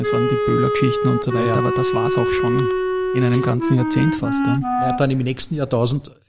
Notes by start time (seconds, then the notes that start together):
0.00 G#4
1.26 F#4
3.57 E4
3.75 D#4
4.19 C#4
4.59 B3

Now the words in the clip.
Es waren die Böhler-Geschichten und so weiter, ja. aber das war es auch schon in einem ganzen Jahrzehnt fast. Ja. ja, dann im nächsten Jahrtausend